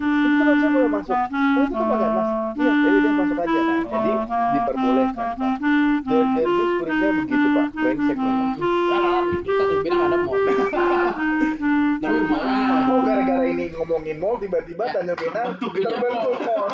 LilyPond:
\new Staff \with { instrumentName = "clarinet" } { \time 4/4 \tempo 4 = 140 d'2~ d'8 b8 cis'4 | a2 d'2 | e'4 a4 ais4 c'4 | ais8 c'8 d'4 c'4 f'4 |
dis'4 d'4 dis'8 d'8 c'4 | f'2 g'4 f'4 | g'4 f'4 dis'4 d'4 | dis'4 c'2. | }